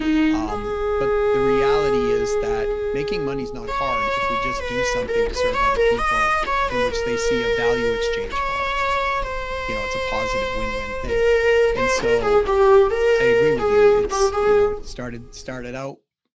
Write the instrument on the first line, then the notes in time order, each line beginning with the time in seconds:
viola
0.00 D#4
0.48 G#4
3.67 C#5
4.60 B4
5.07 A#4
5.35 B4
5.54 C#5
5.76 A#4
5.98 D#5
6.46 C#5
6.69 B4
6.91 A#4
8.31 C#5
9.23 C5
11.08 A#4
11.76 C5
12.02 A#4
12.22 G#4
12.46 G4
12.90 A#4
13.58 G#4
14.10 G4
14.31 G#4